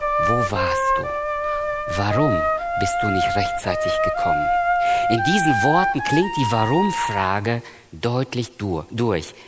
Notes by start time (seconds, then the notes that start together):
0.00 D5
0.54 C5
1.02 D5
2.07 D#5
2.58 F5
3.63 D#5
4.14 F5
5.17 G5
5.97 G#5
6.21 A#5